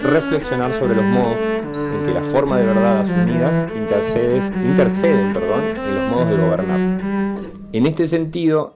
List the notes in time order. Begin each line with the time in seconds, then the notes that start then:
0.00 D4
0.19 C#4
0.42 B3
0.64 A3
0.83 G3
1.23 A3
1.63 D3
2.49 G3
3.07 F3
3.30 E3
3.68 A3
4.31 G3
4.54 F#3
4.94 G3
5.35 A3
5.76 C4
6.16 E3
6.57 F#3
7.01 G3